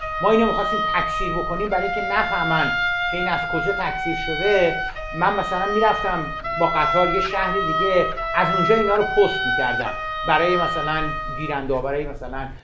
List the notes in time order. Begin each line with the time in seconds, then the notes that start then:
0.00 D#5
1.70 F5
3.84 F#5
4.95 D#5
6.43 E5
7.29 D#5
8.15 E5
8.99 F#5
9.85 D#5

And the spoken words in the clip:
ما اینو می‌خواستیم تکثیر بکنیم برای که نفهمن که این از کجا تکثیر شده من مثلا می‌رفتم با قطار یه شهر دیگه از اونجا اینا رو پست می‌کردم. برای مثلا گیرنده برای مثلا